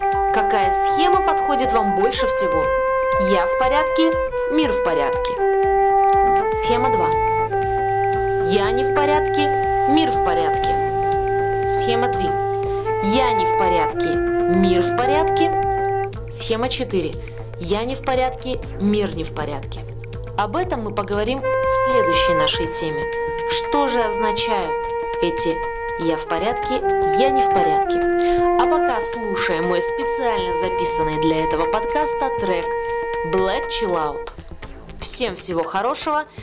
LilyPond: \new Staff \with { instrumentName = "flute" } { \time 4/4 \tempo 4 = 56 g'2 c''2 | b'4 g'4 a'4 g'4~ | g'1 | a'4 f'4 g'4 ais'4~ |
ais'1 | c''4 ais'2.~ | ais'8 gis'8 g'4 f'4 ais'4~ | ais'1 | }